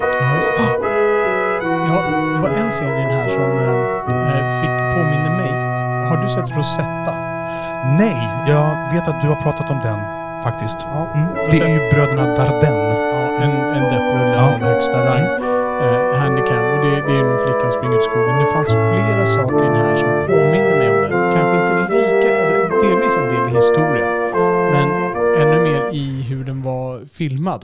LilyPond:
<<
  \new Staff \with { instrumentName = "trumpet" } { \time 4/4 \tempo 4 = 74 dis''4 e''4 fis''4 e''4~ | e''4 dis''2. | gis''1~ | gis''2 e''4 fis''4~ |
fis''4 g''4 fis''4 d''4~ | d''2 cis''4 e''4 | d''4 e''4 f''4 e''4 | c''4 d''4 c''4 d''4 | }
  \new Staff \with { instrumentName = "horn" } { \time 4/4 b'2.~ b'8 ais'16 gis'16 | ais'4 b'2.~ | b'1~ | b'2 a'2~ |
a'4 b'4 cis''4 b'4 | a'4 b'4 a'4. g'8 | f'4 g'4 a'4 g'4 | f'1 | }
  \new Staff \with { instrumentName = "trombone" } { \time 4/4 fis'4 gis'4 fis'4 gis'8 e'8 | cis'8 fis'2.~ fis'8 | e'1~ | e'2. d'4~ |
d'2 cis'4 fis'4~ | fis'4 e'4. d'8 cis'4 | a4 ais4 c'4 ais4 | c'4 ais4 f4 ais4 | }
  \new Staff \with { instrumentName = "tuba" } { \time 4/4 b8 ais8 gis8 fis8 e8 dis8 cis4 | fis4 b,2. | e1~ | e2 cis'4 d'4~ |
d'4 b4 ais4 b4 | fis4 gis4 a4 a,4 | d4 g4 f4 g4 | a4 ais4 a4 ais4 | }
>>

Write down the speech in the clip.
Ja, just det. Ah. Ja, det var en scen i den här som eh, eh, fick påminna mig. Har du sett Rosetta? Nej, jag vet att du har pratat om den faktiskt. Ja. Mm. Det är ju bröderna Dardenne. Ja, en, en depprulle Ja. av högsta rang. Eh, handicam. Och det, det är ju någon flicka som springer ut i skogen. Det fanns flera saker i den här som påminner mig om den. Kanske inte lika, alltså delvis en del i historien. Men ännu mer i hur den var filmad.